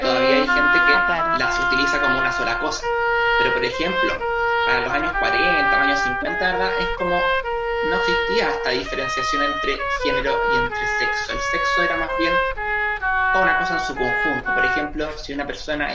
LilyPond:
\new Staff \with { instrumentName = "oboe" } { \time 4/4 \tempo 4 = 129 c'4 f'4. e'8 f'4~ | f'2 ais'2 | c''4 ais'4. f'8 g'4~ | g'4. gis'8 ais'4 c''4 |
ais'2. dis''4~ | dis''4 cis''8 b'8 ais'4 gis'4~ | gis'16 cis''4.~ cis''16 c''4 gis'4 | fis'2 gis'4 fis'4 | }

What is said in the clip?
todavía hay gente que ah, las utiliza como una sola cosa. Pero, por ejemplo, para los años 40, los años 50, ¿verdad? Es como no existía esta diferenciación entre género y entre sexo. El sexo era más bien toda una cosa en su conjunto. Por ejemplo, si una persona